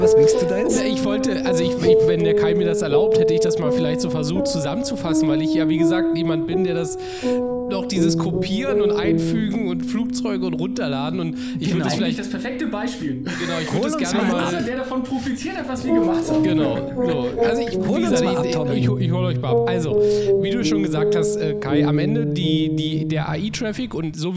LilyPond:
\new Staff \with { instrumentName = "tuba" } { \time 4/4 \tempo 4 = 83 a8 b8 c'4 b8 a8 gis4 | a4 b4 cis'4 dis'4 | e'4 fis'4 b4 e8 fis8 | gis8 e8 b2.~ |
b1~ | b2 e'8 dis'8 cis'8 b8 | ais8 fis8 b4 b,4 ais8 gis8 | g8 dis8 gis4 d4 dis4 | }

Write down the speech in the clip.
Was winkst du da jetzt? Na, ich wollte, also ich, ich, wenn der Kai mir das erlaubt, hätte ich das mal vielleicht so versucht zusammenzufassen, weil ich ja, wie gesagt, jemand bin, der das noch dieses Kopieren und Einfügen und Flugzeuge und runterladen und ich Genau. würde das vielleicht, das perfekte Beispiel. genau, ich Hol würde das gerne mal mal. Außer der davon profitiert hat, was wir gemacht haben. Genau, so. Also ich, Hol gesagt, mal ab, ich, Tommy. ich, ich, ich hole euch mal ab. Also, wie du schon gesagt hast, äh, Kai, am Ende die, die, der AI-Traffic und so